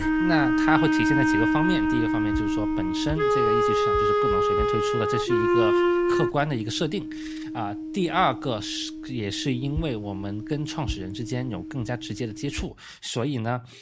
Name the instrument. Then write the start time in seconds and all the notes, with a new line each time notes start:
clarinet
0.00 D#4
3.16 G#4
5.26 F4
6.31 D#4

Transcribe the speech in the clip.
那它会体现在几个方面。第一个方面就是说，本身这个一级市场就是不能随便推出的，这是一个客观的一个设定啊。第二个是，也是因为我们跟创始人之间有更加直接的接触，所以呢，